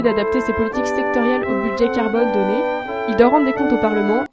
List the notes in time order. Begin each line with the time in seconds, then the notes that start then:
0.00 A3 E4 A4 C5
0.72 B3 D4 G4 D5
1.42 C4 E5
1.80 A4 F#5
2.13 B3 D4 B4 G5
2.85 C#4 E4 A4
3.21 E5
3.53 D4 F#5
3.94 E4